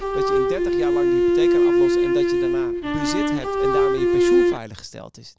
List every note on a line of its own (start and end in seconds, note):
0.00 0.56 G4
0.56 2.82 F4
2.82 3.39 D4
3.43 3.97 G4
3.97 4.54 F4